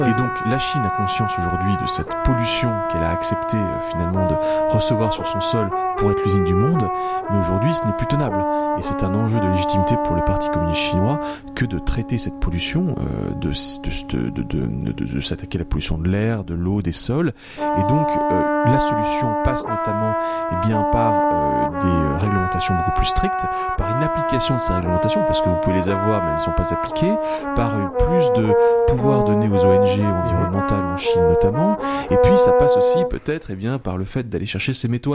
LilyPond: \new Staff \with { instrumentName = "trombone" } { \time 4/4 \tempo 4 = 58 fis'2 e'2 | dis'4 e'8 fis'16 g'8. fis'8 e'4 | d'8 cis'8 d'2 cis'4~ | cis'1~ |
cis'4 d'2 e'4 | d'4 cis'8 fis'4. e'4 | dis'4 e'4 dis'8 cis'8 b8 ais8 | gis8 b8 e'8 cis'8 ais8 dis'16 cis'16 b4 | }